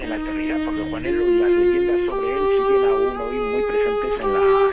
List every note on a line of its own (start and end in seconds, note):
0.02 1.04 D#4
1.04 2.10 F4
2.10 3.14 G4
3.14 4.20 G#4
4.22 4.72 G4